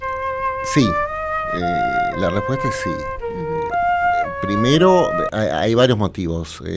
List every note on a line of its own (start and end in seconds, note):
0.00 0.80 C5
0.80 1.06 D5
1.06 1.59 D#5
1.60 2.12 F5
2.12 3.18 C5
3.20 3.70 A#4
3.70 4.23 F5
4.23 4.76 C#5
4.77 5.29 D#5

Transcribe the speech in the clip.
sí, eh, la respuesta es sí. primero, hay, varios motivos.